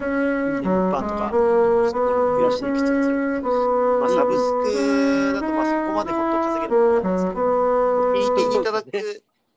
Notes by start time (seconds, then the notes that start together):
0.00 C#4
0.63 F#3
1.00 G#3
1.30 A#3
1.92 B3
2.61 C#4
3.42 B3
4.72 C#4
5.40 D#4
6.05 E4
6.68 A#3
7.02 F#3
7.34 B3